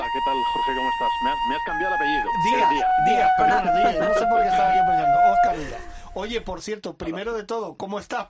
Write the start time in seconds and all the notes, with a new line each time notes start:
0.00 A#5
1.67 G#5
2.25 A#5
2.78 F#5
3.64 F5
3.93 D#5
4.20 F5
4.45 F#5
5.00 F5